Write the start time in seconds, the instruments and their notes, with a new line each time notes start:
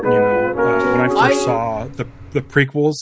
0.00 tuba G#3, trombone B3, horn D#4, trumpet B4
0.30 horn F4
0.53 tuba A#3, trombone C#4, horn F#4, trumpet A#4
0.83 tuba B3
1.05 tuba C#4, trumpet G#4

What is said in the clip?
you know, uh, when I first I- saw the the prequels,